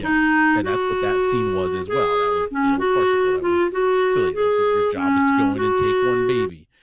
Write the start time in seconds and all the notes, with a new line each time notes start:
0.03 D#4
0.62 F#4
1.87 G#4
2.51 C#4
2.78 F#4
3.39 F4
3.71 F#4
4.32 G#4
4.94 C#4
5.55 F#4